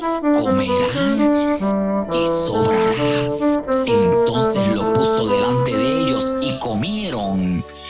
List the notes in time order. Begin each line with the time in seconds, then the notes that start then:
0.00 E4
0.21 D4
0.44 C4
0.65 B3
0.94 C#4
1.16 D4
1.59 G3
2.07 E3
2.51 A3
2.95 D3
3.38 D4
3.66 C4
3.86 A#3
4.33 A3
4.54 G3
4.78 A3
5.25 B3
5.69 C4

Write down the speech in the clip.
comerán y sobrará. Entonces lo puso delante de ellos y comieron